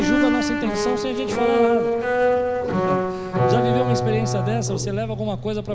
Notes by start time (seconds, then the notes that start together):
0.00 D4
0.64 G#3
1.35 A#3
2.01 B3
2.71 F#3
3.36 B2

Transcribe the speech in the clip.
julga a nossa intenção sem a gente falar nada. Já viveu uma experiência dessa? Você leva alguma coisa para